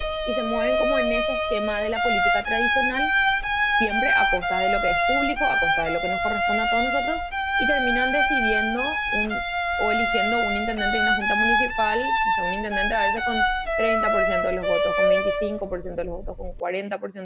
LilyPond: \new Staff \with { instrumentName = "violin" } { \time 4/4 \tempo 4 = 123 dis''1 | f''4 gis''4 g''4 gis''4 | g''4 f''2 g''4 | f''2. g''4~ |
g''2 gis''4 f''4~ | f''2 fis''4 gis''4 | a''2 gis''8 a''8 fis''4 | e''2 d''2 | }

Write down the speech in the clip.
y se mueven como en ese esquema de la política tradicional, siempre a costa de lo que es público, a costa de lo que nos corresponde a todos nosotros, y terminan decidiendo un, o eligiendo un intendente de una junta municipal, o sea, un intendente a veces con 30% de los votos, con 25% de los votos, con 40%